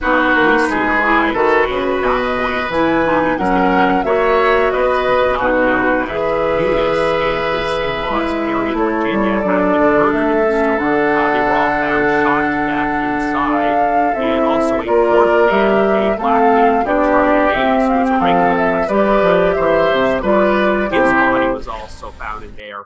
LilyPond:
<<
  \new Staff \with { instrumentName = "flute" } { \time 4/4 \tempo 4 = 89 b'2. dis''4 | gis''4 fis''4 e''4 dis''4 | b'4 e''2.~ | e''4 cis''4 d''4 e''4 |
fis''1 | f''4 e''4 d''4 e''4 | f''4 d''4 e''8 f''16 g''16 f''8 e''8 | d''4 e''4 d''4 c''4 | }
  \new Staff \with { instrumentName = "oboe" } { \time 4/4 fis'4 gis'4 a'8 b'4.~ | b'4 ais'4 cis''4 b'4 | fis'4 b'2.~ | b'4 a'2.~ |
a'1~ | a'2 ais'2 | a'4 g'2 a'4 | b'4 c''4 b'4 g'4 | }
  \new Staff \with { instrumentName = "clarinet" } { \time 4/4 dis'4. e'8 fis'2 | e'8 dis'8 cis'4 fis'2 | dis'4 gis'2. | e'2 d'4. cis'8 |
d'1~ | d'4 e'4 f'4 g'4 | c'4 d'4 c'2 | g'2 f'4 e'4 | }
  \new Staff \with { instrumentName = "bassoon" } { \time 4/4 b8 ais8 gis4 dis8 cis8 b,4 | e4 fis4 ais4 b4 | b,4 e2. | gis4 a8 g8 fis8 d8 a4 |
d1 | d'4 c'4 ais4 g4 | a4 b4 c'4 f4 | g8 f8 e8 c8 g4 c4 | }
>>